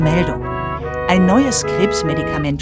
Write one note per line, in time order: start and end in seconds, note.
0.00 0.79 B2
0.00 0.40 D#4
0.00 0.81 F#4
0.00 0.39 B4
0.42 0.82 E4
0.42 0.82 C#5
0.79 1.19 B3
0.79 1.62 F#4
0.79 2.44 B4
0.79 1.62 D#5
1.21 1.61 A#3
1.61 2.01 G#3
1.61 2.43 G#4
1.61 2.03 E5
2.02 2.43 E3
2.02 2.44 D#5